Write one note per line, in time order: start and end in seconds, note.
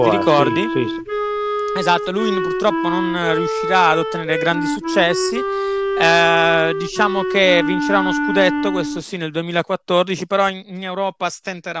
0.00 1.05 E4
1.05 2.11 G#4
2.14 2.64 F#4
2.64 3.17 E4
3.21 4.25 A4
4.25 4.51 B4
4.51 4.77 D4
4.80 5.06 E4
5.06 5.32 F#4
5.32 6.91 G4
6.92 7.42 F#4
7.42 9.01 D4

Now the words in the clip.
ti ricordi. Sì, sì, sì. Esatto, lui purtroppo non riuscirà ad ottenere grandi successi. Eh, diciamo che vincerà uno scudetto, questo sì, nel 2014, però in, in Europa stenterà